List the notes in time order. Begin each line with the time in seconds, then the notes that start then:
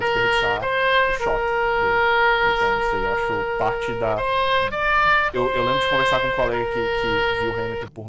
0.00 A#4
0.61 C5
1.19 A#4
4.16 C5
4.71 D5
5.34 C5
6.52 A#4